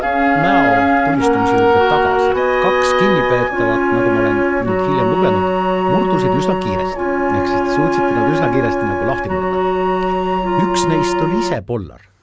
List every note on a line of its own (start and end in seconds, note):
0.00 1.17 C#4
0.00 1.75 C#4
0.00 1.17 G#4
0.00 1.15 F5
1.19 2.32 A#3
1.19 2.34 A#4
1.19 2.32 F#5
1.75 3.49 F#4
2.32 3.48 B3
2.32 3.50 D#5
2.32 4.63 G#5
3.50 4.66 C#4
3.50 4.61 F4
3.50 11.55 C#5
4.61 6.96 F#3
4.61 6.92 F#4
4.61 6.95 A#5
6.95 9.28 C#4
6.95 9.25 F4
6.95 9.26 G#5
9.25 11.55 F#3
9.25 10.41 F#4
9.25 11.55 A#5
10.42 11.55 F4